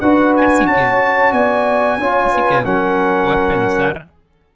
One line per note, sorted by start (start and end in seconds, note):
0.00 0.66 D4
0.00 2.00 F#4
0.00 0.67 B4
0.00 0.33 F#5
0.36 0.67 G#5
0.66 1.32 C#4
0.66 1.32 C#5
0.66 1.32 A5
1.32 1.97 B3
1.32 1.98 D5
1.32 2.64 G#5
1.97 2.63 C#4
1.97 2.63 F4
1.97 2.32 C#5
2.32 2.65 B4
2.63 3.97 F#3
2.63 3.95 C#4
2.63 3.97 A#4
2.63 3.96 F#5